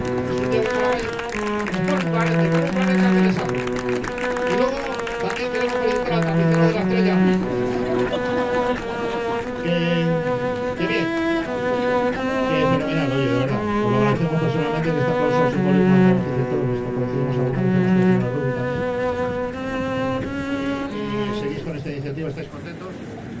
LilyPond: \new Staff \with { instrumentName = "cello" } { \time 4/4 \tempo 4 = 89 b,4 b8 ais8 gis8 fis8 e4 | fis4 b,4 b4 ais4 | b4 e4 fis4 b,4 | b4 ais4 b2 |
e'4 b4 c'4 cis'4 | gis4 ais4 b4 fis4 | b,2 fis4 b4~ | b4 c'4 cis'4 gis4 | }